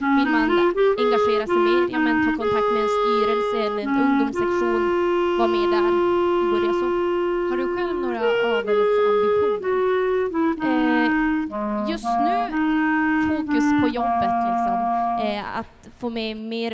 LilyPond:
\new Staff \with { instrumentName = "clarinet" } { \time 4/4 \tempo 4 = 125 cis'8 dis'8 f'8 g'8 gis'4 f'4 | dis'4 gis'2. | cis'4 f'2.~ | f'1~ |
f'4 ais'4 gis'2 | fis'4. e'8 dis'2 | gis4 ais4 dis'2 | d'4 ais2. | }